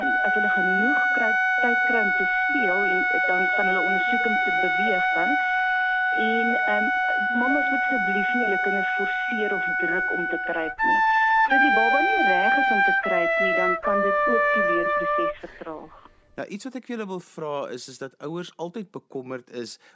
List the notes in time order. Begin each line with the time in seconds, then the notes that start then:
0.00 F#5
10.78 A5
11.49 G5
13.02 E5
13.83 D5